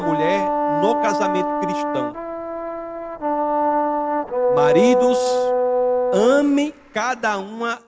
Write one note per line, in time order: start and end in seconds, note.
0.00 2.13 D4
2.13 3.19 E4
3.19 4.27 D4
4.28 6.42 B3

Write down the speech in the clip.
mulher no casamento cristão. Maridos, ame cada uma